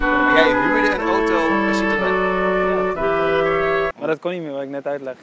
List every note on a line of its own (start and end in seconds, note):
0.00 0.95 B3
0.00 0.97 D4
0.00 0.49 F#4
0.00 0.99 B4
0.51 0.97 G#4
0.95 1.44 A3
0.95 1.96 E4
0.95 2.93 A4
0.95 1.97 C#5
1.48 1.97 G3
1.97 2.94 F#3
1.97 2.96 F#4
1.97 2.95 D5
2.94 3.91 E3
2.94 3.91 G4
2.94 3.44 B4
2.94 3.91 E5
3.44 3.91 C#5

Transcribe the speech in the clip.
Kon Maar jij huren. huurde een auto, een Citroën. Ja, toen de tijd. Ja. Maar dat kon niet meer, wat ik net uitleg.